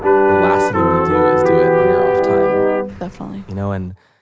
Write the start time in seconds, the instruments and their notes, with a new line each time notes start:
0.00 tuba G3, trombone D4, horn G4, trumpet B4
0.36 tuba F#3
0.73 tuba E3, trombone C4, horn F#4, trumpet A4
1.06 tuba D#3, trombone B3
1.43 tuba E3, trumpet G4
1.79 tuba F#3
2.15 tuba G3, horn E4
2.49 horn D#4